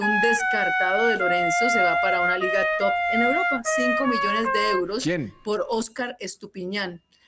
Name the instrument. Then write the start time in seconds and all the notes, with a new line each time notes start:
trumpet
0.00 G#5
0.39 F#5
1.19 F5
2.40 D#5
2.80 F5
3.64 D#5
4.03 C#5
4.44 C5